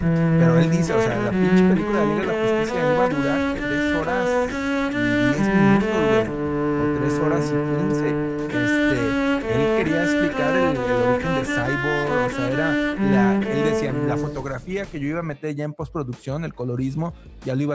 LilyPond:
\new Staff \with { instrumentName = "cello" } { \time 4/4 \tempo 4 = 134 e2 a8 gis8 fis4 | gis4 a4 b4 cis'4 | d'4 b4 cis'4 d'4 | g4 a4 d2~ |
d2. d'4 | cis'4 a4 d'4 c'4 | b4 c'8 d'8 f'4 b8 cis'8 | d'4 g4 a4 d4 | }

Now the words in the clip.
Pero él dice, o sea, la pinche película de la Liga de la Justicia iba a durar tres horas y diez minutos, güey. O tres horas y quince. Este, él quería explicar el, el origen de Cyborg, o sea, era la, él decía, la fotografía que yo iba a meter ya en postproducción, el colorismo, ya lo iba